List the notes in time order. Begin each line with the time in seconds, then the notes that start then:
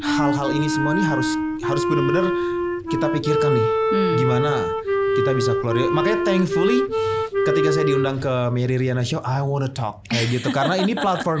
0.00 D4
0.39 D#4
1.60 F4
2.83 E4
3.22 A4
4.84 G4
5.67 F4
6.47 G4
6.88 A4
7.31 G4